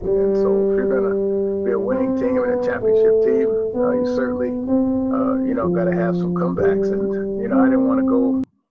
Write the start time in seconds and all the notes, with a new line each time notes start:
0.02 G3
1.89 C4
2.34 B3
2.80 A3
3.73 B3
4.66 C4
5.62 F3
6.58 G3
7.50 C4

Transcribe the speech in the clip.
And so if you're going to be a winning team and a championship team, uh, you certainly, uh, you know, got to have some comebacks. And, you know, I didn't want to go,